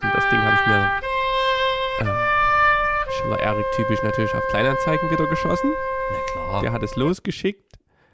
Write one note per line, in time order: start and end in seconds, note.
0.01 1.02 G4
1.02 2.03 C5
2.04 3.06 D5
3.06 7.11 C5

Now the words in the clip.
Und das Ding habe ich mir äh, Schiller Erik typisch natürlich auf Kleinanzeigen wieder geschossen. Na klar. Der hat es losgeschickt,